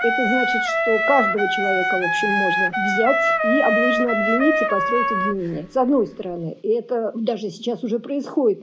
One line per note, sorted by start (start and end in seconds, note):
0.00 0.67 F#5
0.67 1.35 E5
1.37 2.01 F#5
2.01 2.68 G#5
2.72 3.06 F#5
3.06 3.38 E5
3.38 4.05 D#5
4.07 4.39 E5
4.39 4.68 D#5
4.68 5.36 C#5